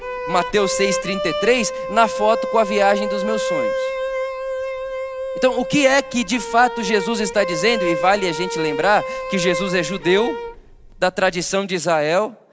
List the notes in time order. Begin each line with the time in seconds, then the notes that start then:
0.00 B4
0.54 C5
1.03 D5
1.55 C5
6.30 A#4
7.33 C5
8.14 A#4
8.94 C5
10.01 A#4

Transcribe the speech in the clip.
Mateus 6,33, na foto com a viagem dos meus sonhos. Então, o que é que de fato Jesus está dizendo? E vale a gente lembrar que Jesus é judeu, da tradição de Israel,